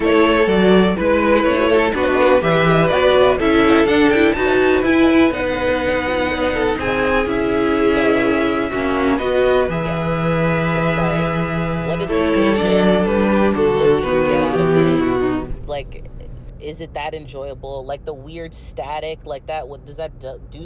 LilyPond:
<<
  \new Staff \with { instrumentName = "violin" } { \time 4/4 \tempo 4 = 124 cis''4 d''4 b'4 cis''4 | b'4 e''4 d''4 e''4 | fis''8 g''8 a''4 gis''4 fis''4~ | fis''2 gis''4 e''4~ |
e''2. dis''4 | e''1~ | e''4 cis''4 d''4 b'4 | a'4 b'4 g'4 fis'4 | }
  \new Staff \with { instrumentName = "violin" } { \time 4/4 a'2 b'4. a'8 | fis'4 b'2 a'4~ | a'4 b'2.~ | b'4. a'8 gis'2~ |
gis'2 fis'4 b'4~ | b'1~ | b'4 a'2~ a'8 g'8 | fis'2~ fis'8 e'4 dis'8 | }
  \new Staff \with { instrumentName = "viola" } { \time 4/4 e'4 fis'4 e'2 | d'4 g'4 fis'4 e'4 | d'8 e'8 fis'4 e'4 dis'4~ | dis'2. e'4~ |
e'2 cis'4 fis'4 | gis'1~ | gis'4 e'4 d'2~ | d'4 b2. | }
  \new Staff \with { instrumentName = "cello" } { \time 4/4 a4 fis4 gis4 a4 | b4 e4 b4 cis'4 | d'4 dis'4 e'4 b4~ | b2 c'4 cis'4~ |
cis'2 ais4 b4 | e1~ | e4 a8 g8 fis4 g4 | d4 dis4 e4 b,4 | }
>>